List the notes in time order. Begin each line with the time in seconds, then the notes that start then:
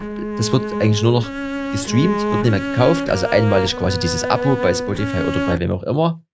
0.00 G#3
1.22 C#4
1.86 G#3
2.46 C#4
3.09 A#3
3.70 B3
4.97 C#4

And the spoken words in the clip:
Das wird eigentlich nur noch gestreamt, wird nicht mehr gekauft. Also einmalig quasi dieses Abo bei Spotify oder bei wem auch immer.